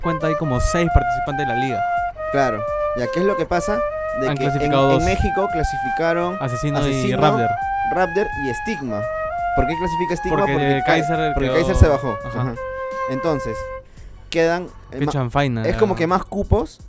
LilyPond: \new Staff \with { instrumentName = "flute" } { \time 4/4 \tempo 4 = 139 c''8 d''8 dis''4 f''4 g''4 | f''4 dis''4 d''4 c''4 | d''4 dis''4 f''2 | g''8 f''8 g''4 dis''2~ |
dis''8 f''4 g''4 gis''4.~ | gis''8 dis''4 f''4 ais''4 gis''8~ | gis''8 fis''4 f''4 dis''8 cis''4~ | cis''4 c''2. | }